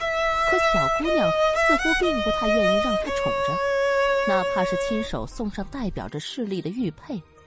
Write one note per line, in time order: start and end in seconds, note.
0.00 1.02 E5
1.04 1.55 D#5
1.55 1.78 E5
1.78 2.02 F#5
2.02 3.03 D#5
3.06 5.09 C#5